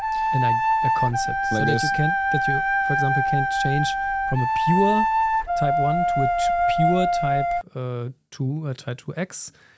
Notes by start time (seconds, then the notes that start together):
0.00 A5
1.12 G5
4.33 A5
5.46 F5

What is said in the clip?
an i- a concept so that you can't that you, for example, can't change from a pure type one to a t- pure type uh, two, a type two X,